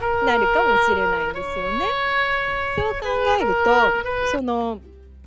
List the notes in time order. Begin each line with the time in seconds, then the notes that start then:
0.00 A#4
1.34 C#5
3.04 B4
3.39 A#4
4.04 B4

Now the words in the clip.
なるかもしれないんですよね。そう考えるとその